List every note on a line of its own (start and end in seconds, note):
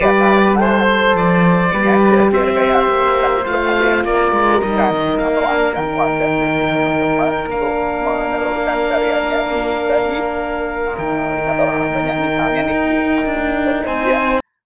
0.00 1.14 G3
0.00 0.55 G4
0.00 0.58 B4
0.00 0.56 D5
0.55 1.71 A4
0.55 1.72 C5
0.55 1.16 C5
1.14 1.71 F3
1.14 2.31 D5
1.72 2.31 G3
1.72 3.45 G4
1.72 2.30 B4
2.31 2.87 C4
2.31 4.05 C5
2.31 3.45 E5
2.87 3.45 A#3
3.45 4.04 A3
3.45 4.60 F4
3.45 4.03 F5
4.04 4.31 A#3
4.04 13.84 A#4
4.04 4.61 D5
4.31 4.60 G#3
4.61 4.90 G3
4.61 5.45 D#4
4.61 5.18 D#5
4.90 5.19 D#3
5.18 5.77 A#3
5.18 5.75 F5
5.45 5.74 D4
5.75 7.49 D#3
5.75 7.50 D#4
5.75 7.48 G5
7.49 10.95 A#3
7.49 10.97 D4
7.49 10.97 F5
10.97 12.71 D#3
10.97 14.40 D#4
10.97 13.86 G5
12.71 13.25 D#4
13.25 13.83 D4
13.84 14.40 C4
13.84 14.40 C5
13.84 14.40 G#5